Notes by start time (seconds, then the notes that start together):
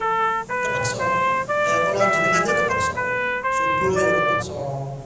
0.00 A4
0.49 B4
0.98 C5
1.47 D5
1.98 E5
2.47 D5
2.69 C5
2.95 B4
3.43 C5
3.95 D5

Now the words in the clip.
Kepeksa. Kayak kalau jenengan itu kepeksa. Subuh ya kepeksa.